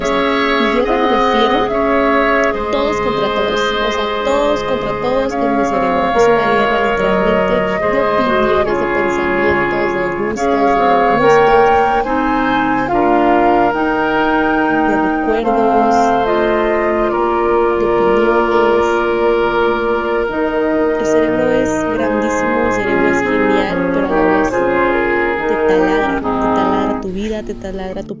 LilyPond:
<<
  \new Staff \with { instrumentName = "flute" } { \time 4/4 \tempo 4 = 71 e''4 fis''4 e''4 dis''4~ | dis''2~ dis''16 f''4.~ f''16~ | f''16 dis''2 cis''4.~ cis''16~ | cis''16 f''4 g''4 gis''4 f''8.~ |
f''16 g''2 f''4 dis''8.~ | dis''16 d''2.~ d''8. | dis''2 c''4 gis'4 | cis''4 c''8 ais'4. gis'4 | }
  \new Staff \with { instrumentName = "oboe" } { \time 4/4 cis''4 dis''4 cis''4 c''4~ | c''2~ c''16 cis''4.~ cis''16~ | cis''4~ cis''16 c''4 gis'4.~ gis'16~ | gis'16 cis''2 c''4 ais'8.~ |
ais'2~ ais'16 c''4.~ c''16~ | c''16 ais'2.~ ais'8.~ | ais'2 gis'2~ | gis'8 g'8 gis'4. g'8 dis'4 | }
  \new Staff \with { instrumentName = "clarinet" } { \time 4/4 gis'1~ | gis'2.~ gis'16 ais'8.~ | ais'4~ ais'16 gis'8 fis'8 f'4.~ f'16~ | f'16 gis'4 ais'4 dis'4 f'8.~ |
f'16 dis'2 c'4 f'8.~ | f'1 | dis'2. f'8 dis'8 | cis'8 dis'8 f'4 dis'8. cis'16 c'4 | }
  \new Staff \with { instrumentName = "bassoon" } { \time 4/4 cis'4 c'4 cis'4 gis4~ | gis2~ gis16 cis'8 c'8 ais8 gis16~ | gis16 fis4 gis4 cis4.~ cis16~ | cis16 cis'8 c'8 ais4 c'4 d'8.~ |
d'16 dis'2 a4.~ a16~ | a16 ais2.~ ais8. | dis2 gis4 cis'8 c'8 | f8 dis8 cis4 dis4 gis,4 | }
>>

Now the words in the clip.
O sea, y guerra me refiero todos contra todos, o sea, todos contra todos en mi cerebro. Es una guerra literalmente de opiniones, de pensamientos, de gustos, de no gustos, de recuerdos, de opiniones. El cerebro es grandísimo, el cerebro es genial, pero a la vez te taladra, te taladra tu vida, te taladra tu